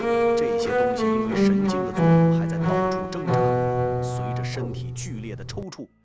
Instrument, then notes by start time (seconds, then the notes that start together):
double bass
0.00 A#3
0.68 B3
0.98 A3
1.33 G3
1.66 F#3
1.97 E3
2.64 F#3
3.29 B2